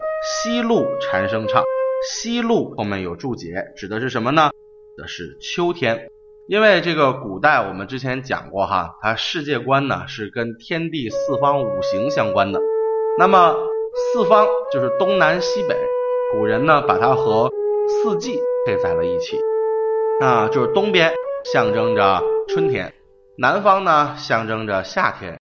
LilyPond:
\new Staff \with { instrumentName = "horn" } { \time 4/4 \tempo 4 = 84 dis''4 cis''4 c''4 gis'4~ | gis'1~ | gis'1~ | gis'2.~ gis'8 cis''8~ |
cis''4. a'2 b'8~ | b'8 cis''4 b'2 a'8~ | a'8 gis'4 b'4. a'4~ | a'4. b'16 cis''16 b'4 a'8 g'8 | }